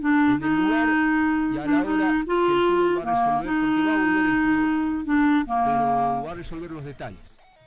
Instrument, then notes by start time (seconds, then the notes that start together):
clarinet
0.00 D4
0.38 D#4
1.63 D4
1.83 D#4
2.26 F4
3.02 A#3
3.44 D#4
5.04 D4
5.45 A#3